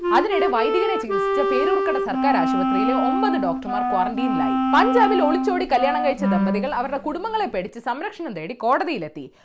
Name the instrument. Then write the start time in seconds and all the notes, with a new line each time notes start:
clarinet
0.00 F4
0.28 G4
0.53 A4
1.07 G4
2.08 C4
3.62 B3
4.13 C4
5.68 B3
6.16 G3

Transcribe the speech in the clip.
അതിനിടെ വൈദികനെ ചികിത്സിച്ച പേരൂർക്കട സർക്കാർ ആശുപത്രിയിലെ ഒമ്പത് ഡോക്ടർമാർ ക്വാറന്റീനിലായി. പഞ്ചാബിൽ ഒളിച്ചോടി കല്യാണം കഴിച്ച ദമ്പതികൾ അവരുടെ കുടുംബങ്ങളെ പേടിച്ച് സംരക്ഷണം തേടി കോടതിയിലെത്തി.